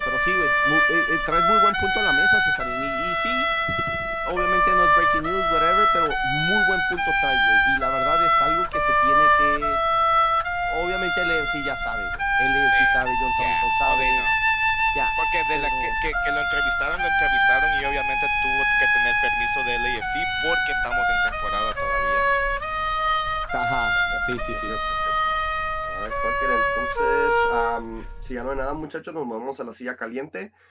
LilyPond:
\new Staff \with { instrumentName = "oboe" } { \time 4/4 \tempo 4 = 69 d''4. e''8 fis''4 e''4~ | e''4 d''4 e''4 fis''4 | g''4 e''4 d''4 e''4 | f''2 g''4 a''4~ |
a''2~ a''8 f''4 g''8~ | g''8 gis''2~ gis''8 fis''4 | f''8 dis''8 cis''4 dis''4 f''4 | dis''2 cis''4 ais'4 | }